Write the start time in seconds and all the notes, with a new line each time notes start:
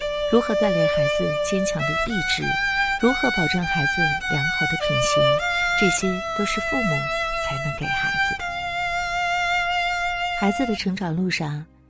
0.00 D5
1.78 E5
2.09 F#5
2.41 G5
2.99 F#5
3.62 G5
4.20 F#5
4.80 D5
5.39 F5
6.01 E5
7.81 G5
8.39 F5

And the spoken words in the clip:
如何锻炼孩子坚强的意志？如何保证孩子良好的品行？这些都是父母才能给孩子的。孩子的成长路上。